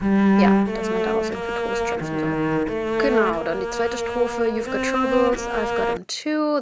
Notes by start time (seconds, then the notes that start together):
0.00 G3
0.66 A3
1.32 A#3
2.00 D#3
2.68 A3
3.34 A#3
4.66 C4
5.35 A#3